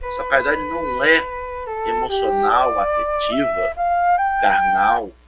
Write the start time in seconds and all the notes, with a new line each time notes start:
0.02 B4
1.66 A4
2.08 G4
2.50 D5
3.31 E5
3.76 F5
4.17 G5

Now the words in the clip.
A sua caridade não é emocional, afetiva, carnal,